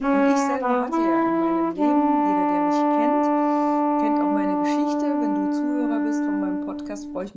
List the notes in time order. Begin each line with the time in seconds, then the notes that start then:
0.00 C#4
0.59 B3
0.88 E4
1.73 D4